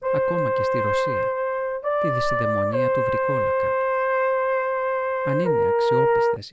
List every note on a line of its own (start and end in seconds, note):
0.02 1.83 C5
1.83 2.72 D5
2.72 5.45 C5
5.45 6.36 A#4